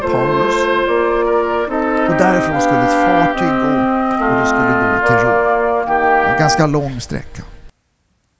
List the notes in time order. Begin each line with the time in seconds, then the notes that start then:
0.00 A3 F4 C5
0.86 A#3 D5
1.25 A#4
1.66 C4 D#4 A4 D#5
2.09 G4
2.51 B3 D4 F5
3.33 C4 D#5
4.18 A3 F4
5.01 A#3 D5
5.85 D#3 G4 G5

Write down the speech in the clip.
Paulus. Och därifrån skulle ett fartyg gå och det skulle gå till Rom. En ganska lång sträcka.